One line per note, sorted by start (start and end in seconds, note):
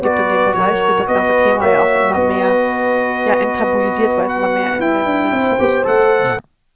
0.00 0.53 B3
0.00 4.80 F#4
0.00 0.55 B4
0.00 0.53 D5
0.53 1.07 F#3
0.53 1.07 A#4
0.53 1.06 C#5
1.07 1.60 B3
1.07 1.59 B4
1.07 1.60 D#5
1.59 2.14 A#3
1.59 2.12 C#5
1.59 2.13 E5
2.13 4.79 B3
2.13 5.31 B4
2.13 4.26 D#5
4.28 4.80 F#5
4.79 5.05 E4
4.79 5.59 E4
4.79 5.86 G5
5.05 5.30 D4
5.30 5.57 C4
5.30 6.37 C5
5.59 5.85 B3
5.59 5.84 G4
5.84 6.39 A3
5.84 6.37 A4
5.84 6.39 F#5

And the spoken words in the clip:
gibt in dem Bereich, wird das ganze Thema ja auch immer mehr ja, enttabuisiert, weil es immer mehr in den äh, Fokus rückt. Ja.